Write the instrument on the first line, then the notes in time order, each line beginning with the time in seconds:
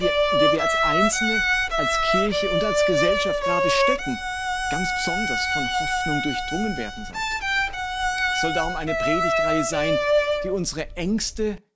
violin
0.00 D5
0.58 E5
1.12 F#5
1.70 E5
2.31 D5
3.41 C#5
3.98 F#5
7.14 A5
7.41 G5
7.72 F#5
8.86 E5
9.71 D5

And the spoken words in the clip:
wir, in der wir als Einzelne, als Kirche und als Gesellschaft gerade stecken, ganz besonders von Hoffnung durchdrungen werden sollte. Es soll darum eine Predigtreihe sein, die unsere Ängste